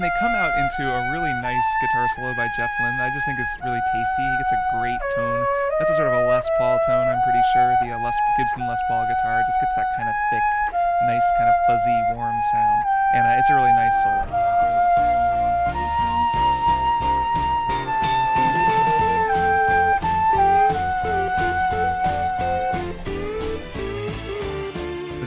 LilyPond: \new Staff \with { instrumentName = "flute" } { \time 4/4 \tempo 4 = 84 f''4 fis''4 a''4 gis''4~ | gis''4 fis''2 cis''4 | dis''4 e''4 fis''4 gis''4 | fis''2 gis''4 f''4~ |
f''4 gis''4 g''2 | f''2 ais''2~ | ais''4 a''2 g''4 | a''8 g''8 fis''2. | }